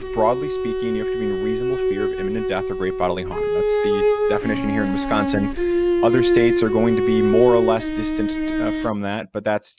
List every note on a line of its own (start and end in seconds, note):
0.00 3.31 F#4
3.31 4.42 G#4
4.42 5.53 C#4
5.56 6.65 F4
6.65 7.76 F#4
7.78 8.88 D#4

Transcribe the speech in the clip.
Broadly speaking, you have to be in reasonable fear of imminent death or great bodily harm. That's the definition here in Wisconsin. Other states are going to be more or less distant uh, from that, but that's